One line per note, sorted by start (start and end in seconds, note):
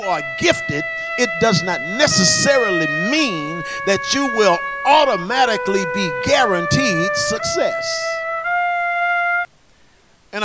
0.01 2.10 E5
2.10 3.15 D#5
3.16 5.27 C#5
5.29 6.33 B4
6.33 7.38 D5
7.39 8.44 E5
8.44 9.45 F5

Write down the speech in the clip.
are gifted, it does not necessarily mean that you will automatically be guaranteed success. And